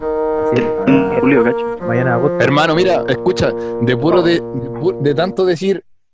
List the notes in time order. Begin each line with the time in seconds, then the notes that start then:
0.00 D#3
0.87 A#3
1.79 F3
2.70 A#2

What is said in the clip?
Así es. en ah, julio, cacha. mañana agosto. Hermano, mira, escucha, de puro de, de, de tanto decir